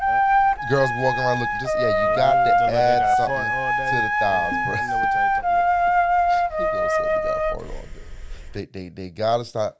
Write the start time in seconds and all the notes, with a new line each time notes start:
0.00 G5
0.57 G#5
1.65 D#5
2.16 F5
2.73 F#5
3.26 G#5
4.87 G5
5.42 F5
6.50 D#5